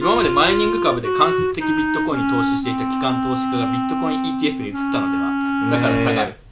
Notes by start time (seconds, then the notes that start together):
0.00 F4
1.01 F#4
1.58 D#4
2.10 C#4
2.61 C4
4.70 C#4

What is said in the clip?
今までマイニング株で間接的ビットコインに投資していた機関投資家がビットコイン ETF に移ったのでは？だから下がる、ね